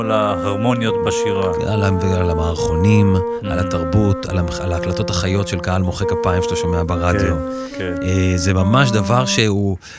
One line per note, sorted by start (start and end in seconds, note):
0.00 0.85 C4
0.85 1.68 A#3
1.68 2.53 A3
2.55 3.41 A#3
3.42 4.26 C4
4.26 5.98 F3
6.00 6.85 A#3
6.85 7.69 C4
7.69 8.55 C#4
8.56 9.41 G3